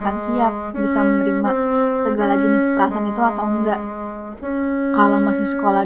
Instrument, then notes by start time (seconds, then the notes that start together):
bassoon
0.00 G#3
0.73 C#4
1.44 C4
2.18 C#4
2.89 G#3
4.41 C#4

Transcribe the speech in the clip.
akan siap bisa menerima segala jenis perasaan itu atau enggak. Kalau masih sekolah